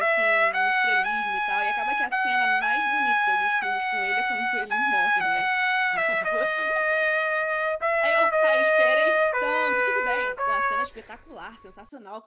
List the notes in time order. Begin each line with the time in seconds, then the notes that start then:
0.00 E5
0.53 F#5
1.04 G#5
2.10 F#5
2.61 G#5
3.61 F#5
4.69 G#5
5.20 F#5
5.96 E5
6.24 D#5
7.81 E5
8.31 D#5
9.32 B4
10.37 C#5